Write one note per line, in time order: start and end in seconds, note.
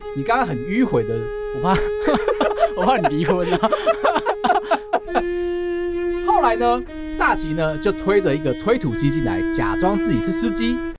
0.00 5.07 G#4
5.07 6.85 F4
6.87 8.89 D#4
8.89 10.93 E4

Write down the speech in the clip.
你刚刚很迂回的，我怕。我怕你离婚啊！后来呢，萨奇呢就推着一个推土机进来，假装自己是司机。